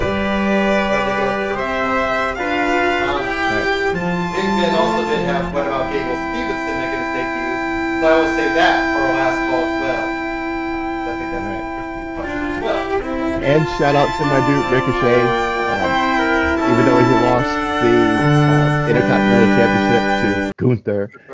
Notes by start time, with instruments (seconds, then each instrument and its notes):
0.00 double bass G3, cello G4, trumpet B4, violin D5
1.55 double bass C4, trumpet C5, violin E5
2.34 double bass D4, cello F4, trumpet B4, violin F5
3.14 double bass E4, cello G4, trumpet C5, violin G5
3.93 double bass F3, cello F4, violin A5
4.37 double bass G3
4.75 double bass A3
5.13 double bass F3
5.53 double bass C4, cello E4, violin G5
12.23 double bass D4, cello F4
12.61 double bass E4, cello G4
13.00 double bass C4, cello E4
13.41 double bass F4, cello F4, violin A5
13.81 double bass E4
14.19 double bass D4, trumpet D5
14.61 double bass C4
14.99 double bass A#3, violin G5
15.77 double bass C4, cello E4, trumpet C5
16.18 trumpet A#4
16.56 double bass C#4, trumpet A4, violin A5
17.38 double bass D4, cello D4, violin F#5
18.19 double bass D3
18.92 double bass G3, trumpet B4, violin G5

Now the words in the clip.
and where they go first and all that stuff. Um, Right. Big Ben also did have what about Gable Stevenson making his debut? So I will say that for our last call as well, because I think that's Right. an interesting question as well. And shout out to my dude Ricochet. Um, even though he lost the um, Intercontinental Championship to Gunther,